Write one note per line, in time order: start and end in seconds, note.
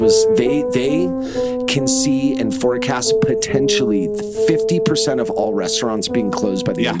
0.00 0.42 A3
0.44 0.87 B3
0.87 1.30 C4
1.34 1.75 B3
1.75 2.61 C4
2.61 3.04 B3
3.04 3.47 A3
3.47 4.34 G#3
4.34 6.08 A3
6.08 6.94 B3